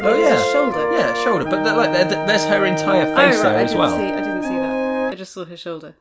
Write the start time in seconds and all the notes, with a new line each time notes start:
0.00 A3 F4 C5 F5
0.71 A#3 A#4 D5
1.41 D#3 D#4 G5
2.83 D#4
3.74 D4
4.41 C4 G#5
4.47 C5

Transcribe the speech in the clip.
Oh It is yeah, a shoulder. Yeah, shoulder. But like, there's her entire Oh, face right, there I as didn't well. see. I didn't see that. I just saw her shoulder.